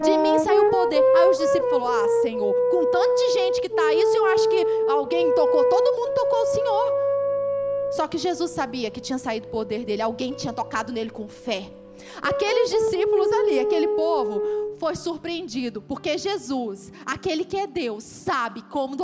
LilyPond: \new Staff \with { instrumentName = "horn" } { \time 4/4 \tempo 4 = 130 dis'4 gis'8 ais'8 c''4 cis''8 b'8 | ais'4 b'2. | a'2. b'4~ | b'4 cis''2.~ |
cis''4. b'2~ b'8~ | b'1~ | b'2~ b'8 cis''8 b'8 a'8 | gis'1 | }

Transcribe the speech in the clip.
De mim saiu o poder. Aí os discípulos falaram: Ah, Senhor, com tanta gente que está aí, eu acho que alguém tocou. Todo mundo tocou o Senhor. Só que Jesus sabia que tinha saído o poder dele. Alguém tinha tocado nele com fé. Aqueles discípulos ali, aquele povo, foi surpreendido, porque Jesus, aquele que é Deus, sabe quando